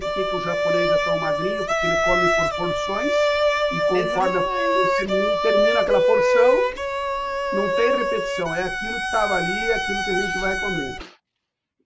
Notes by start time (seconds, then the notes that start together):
0.01 D5
1.67 E5
2.51 D5
4.20 C#5
5.08 D5
5.88 B4
6.76 C#5
8.45 F#5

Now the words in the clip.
por que, que o japonês é tão magrinho, porque ele come por porções, e conforme termina, termina aquela porção, não tem repetição, é aquilo que estava ali, é aquilo que a gente vai comer.